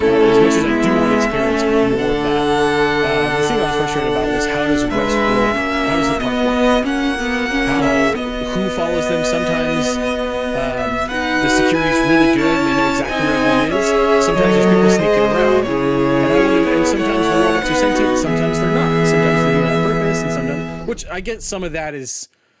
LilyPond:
<<
  \new Staff \with { instrumentName = "violin" } { \time 4/4 \tempo 4 = 92 a'4 e''2 fis''4~ | fis''2.~ fis''8 e''8~ | e''4. dis''4 fis''4. | e''8 dis''2.~ dis''8~ |
dis''8 e''8 fis''4 gis''4 a''4 | gis''4 e''4 dis''2 | cis''2 fis''2 | e''1 | }
  \new Staff \with { instrumentName = "violin" } { \time 4/4 e'2 a'2~ | a'2.~ a'8 b'8~ | b'8 fis'2.~ fis'8~ | fis'1~ |
fis'4 b'2 cis''4 | dis''4 cis''2 c''4 | gis'2 cis''4 b'8 fis'8 | gis'1 | }
  \new Staff \with { instrumentName = "viola" } { \time 4/4 cis'4 b4 cis'4 d'4~ | d'1~ | d'8 cis'4 b4 cis'8 b8 cis'8~ | cis'8 b2.~ b8~ |
b4. fis'8 e'2 | dis'4 gis'4 a'4 gis'8 fis'8 | e'2. dis'4 | b1 | }
  \new Staff \with { instrumentName = "cello" } { \time 4/4 a4 gis4 a4 d4~ | d2~ d8 d'4 gis8~ | gis8 ais4 b4 ais4.~ | ais8 b2.~ b8~ |
b4 dis'4 e'4 cis'4 | c'4 cis'4 fis4 gis4 | cis4 cis'8 b8 a4 b4 | e1 | }
>>